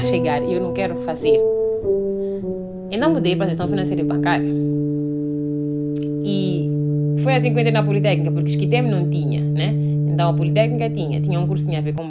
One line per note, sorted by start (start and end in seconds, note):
0.00 1.20 B3
1.22 1.82 A3
1.83 2.41 G3
2.41 2.99 F#3
2.99 3.59 E3
3.61 11.98 D3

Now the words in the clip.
a chegar, eu não quero fazer. E não mudei para gestão financeira e bancária. E foi assim que eu entrei na Politécnica, porque Esquitem não tinha, né? Então a Politécnica tinha, tinha um tinha a ver com